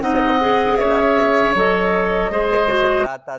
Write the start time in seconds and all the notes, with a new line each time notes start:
0.00 C4 D#4 D#5 F#5
0.40 G#4
0.76 C#4 C#5 E5
1.54 F#3 A4 D#5
2.30 G#3 G#4 C5
2.67 F#4